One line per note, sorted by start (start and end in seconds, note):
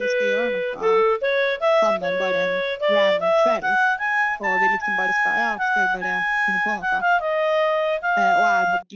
0.00 0.78 B4
0.80 1.20 A4
1.21 1.60 C#5
1.60 2.00 E5
2.01 2.80 C#5
2.80 3.19 D5
3.19 3.59 E5
3.61 3.98 F#5
3.98 4.38 G#5
4.42 4.80 A5
4.80 5.58 G#5
5.58 5.98 F#5
5.99 6.79 G#5
6.80 7.00 F#5
7.01 7.19 F5
7.19 7.99 D#5
8.01 8.81 F5